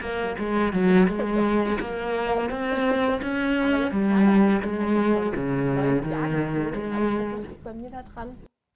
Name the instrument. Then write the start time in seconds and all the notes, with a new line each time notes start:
cello
0.00 A#3
0.38 G#3
0.72 F#3
1.07 G#3
1.80 A#3
2.50 C4
3.22 C#4
3.91 G3
4.62 G#3
5.36 C#3
6.02 D#3
6.73 G#3